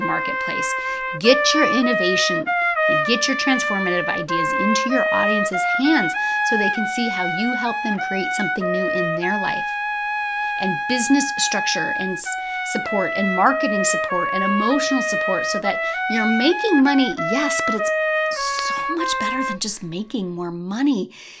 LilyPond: \new Staff \with { instrumentName = "trumpet" } { \time 4/4 \tempo 4 = 98 c''2 d''4 dis''4 | f''8 dis''8 d''2 c''4 | dis''4 f''8 fis''8 gis''4 fis''4~ | fis''8 gis''8 fis''4 dis''4 gis''4~ |
gis''1 | fis''4 e''4 dis''4 cis''4 | dis''4. e''8 fis''4 gis''8 fis''8 | e''4 dis''4 cis''4 c''4 | }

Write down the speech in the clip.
marketplace, get your innovation and get your transformative ideas into your audience's hands so they can see how you help them create something new in their life. And business structure and support and marketing support and emotional support so that you're making money, yes, but it's so much better than just making more money.